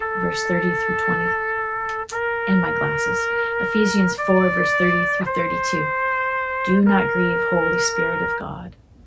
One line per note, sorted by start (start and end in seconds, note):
0.00 2.08 A4
2.11 4.17 A#4
4.17 5.22 D5
5.25 6.83 C5
6.86 8.41 A#4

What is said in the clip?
verse 30 through 20. And my glasses. Ephesians 4, verse 30 through 32. Do not grieve, Holy Spirit of God,